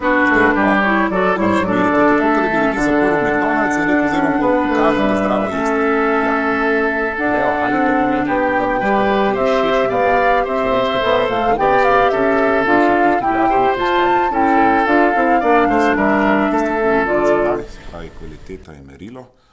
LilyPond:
<<
  \new Staff \with { instrumentName = "flute" } { \time 4/4 \tempo 4 = 109 b'4. cis''8 d''8 cis''8 d''4 | e''4 fis''2.~ | fis''4 e''2.~ | e''4 fis''2 g''4~ |
g''4 e''4 f''4 e''4~ | e''8 f''8 g''8 f''8 e''4 f''4 | g''4 a''4 g''4 f''4~ | f''4 e''2 d''4 | }
  \new Staff \with { instrumentName = "oboe" } { \time 4/4 fis'4 g'4 a'8 c''8 a'4~ | a'1 | b'2 a'2~ | a'2. g'4 |
b'4 c''4 d''4 c''4~ | c''4 d''4 a'2 | g'8 c''4. a'2 | d''8 c''8 ais'4 a'2 | }
  \new Staff \with { instrumentName = "clarinet" } { \time 4/4 d'4. e'8 fis'8 e'8 d'4~ | d'8 cis'8 d'2.~ | d'2 cis'2~ | cis'4 d'2. |
g'1 | a'4 g'2 f'4 | e'8 g'8 f'4 e'4 f'8 e'8 | d'2~ d'8 cis'8 f'4 | }
  \new Staff \with { instrumentName = "bassoon" } { \time 4/4 b8 a8 g4 fis8 g8 fis8 d8 | a4 d2 d'8 cis'8 | b8 a8 g4 a2~ | a4 d'4 c'4 b4 |
g4 c'4 b4 c'4 | b8 a8 b4 cis'4 d'4 | e'4 f'4 cis'4 d'8 c'8 | ais8 a8 g4 a4 d4 | }
>>